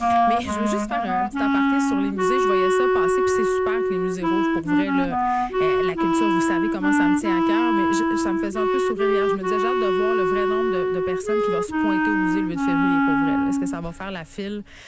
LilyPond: \new Staff \with { instrumentName = "clarinet" } { \time 4/4 \tempo 4 = 139 ais4 gis4 ais8 b8 cis'4~ | cis'4 fis'2.~ | fis'4.~ fis'16 e'4 d'8 cis'8 b16~ | b8. fis'4 e'2 d'16~ |
d'8. e'2. fis'16~ | fis'8. g'4 fis'2~ fis'16~ | fis'2 gis'4 dis'4~ | dis'4 cis'2. | }